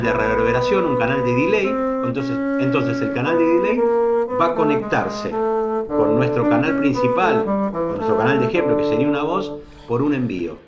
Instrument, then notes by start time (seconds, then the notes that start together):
bassoon
0.00 B3
1.62 C4
2.14 C#4
3.23 B3
3.75 A#3
4.26 B3
4.54 A3
4.80 G#3
5.30 A3
5.87 D3
6.40 D4
6.63 C#4
6.93 B3
7.20 A3
7.45 G3
7.72 E3
7.98 A3
8.52 D3